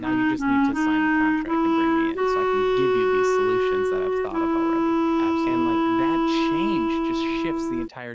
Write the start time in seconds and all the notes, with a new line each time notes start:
0.00 D#4
0.36 C#4
0.71 D#4
1.45 E4
2.14 F#4
4.31 E4